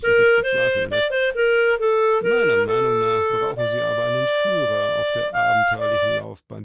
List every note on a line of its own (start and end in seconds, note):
0.03 0.43 A#4
0.43 0.87 C5
0.91 1.10 D5
1.10 1.32 C5
1.34 1.79 A#4
1.79 2.22 A4
2.22 2.66 A#4
2.66 3.55 A4
3.56 5.32 D5
5.32 5.77 F5
5.78 6.22 D5